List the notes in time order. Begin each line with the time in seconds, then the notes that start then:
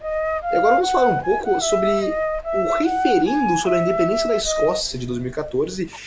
0.00 D#5
0.41 F5
0.81 F#5
1.22 G#5
1.44 F#5
1.61 E5
2.00 D#5
2.43 E5
2.84 F#5
3.25 G#5
3.64 E5
4.44 D#5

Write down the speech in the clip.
E agora vamos falar um pouco sobre o referendo sobre a independência da Escócia de 2014